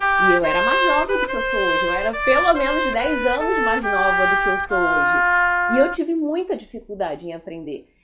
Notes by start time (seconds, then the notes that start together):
0.00 G4
0.43 C5
1.08 B4
1.27 C5
2.12 D5
2.54 C5
2.98 B4
3.39 A4
3.82 G4
4.69 F4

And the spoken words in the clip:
E eu era mais nova do que eu sou hoje. Eu era pelo menos 10 anos mais nova do que eu sou hoje. E eu tive muita dificuldade em aprender.